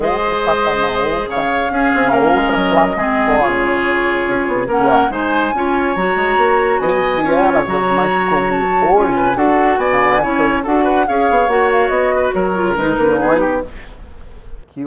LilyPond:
<<
  \new Staff \with { instrumentName = "flute" } { \time 4/4 \tempo 4 = 141 dis''2. f''4~ | f''2 dis''2 | cis''2. fis''4 | gis''2 ais''2 |
gis''2 ais''2 | a''4 gis''4 fis''4 gis''4~ | gis''4 fis''4 f''4 fis''8 f''8 | dis''4 cis''4 b'2 | }
  \new Staff \with { instrumentName = "oboe" } { \time 4/4 c''2. cis''4 | gis'4 ais'2 gis'4~ | gis'2. ais'4 | c''4 cis''2. |
dis''4 cis''2.~ | cis''4. b'8 a'4 d''4 | cis''4 a'8 b'8 cis''2~ | cis''8 b'8 ais'2 gis'8 g'8 | }
  \new Staff \with { instrumentName = "clarinet" } { \time 4/4 gis'1 | cis'2. c'4 | f'2. cis'4 | dis'4 f'4 fis'2~ |
fis'4 f'4 fis'2~ | fis'4 f'4 fis'2 | e'4 fis'4 gis'4 fis'4~ | fis'4. f'8 dis'2 | }
  \new Staff \with { instrumentName = "bassoon" } { \time 4/4 gis2. cis4 | cis'8 c'8 ais8 gis8 fis4 gis4 | cis2 cis'8 b8 ais4 | gis4 cis'4 fis8 gis8 ais4 |
b4 cis'4 fis2~ | fis4 cis'4 d'4 b4 | cis'4 d'4 cis'8 b8 ais4 | b4 fis4 gis8 ais8 b4 | }
>>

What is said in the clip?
outro patamar, outra, uma outra plataforma espiritual. Entre elas, as mais comuns hoje são essas religiões que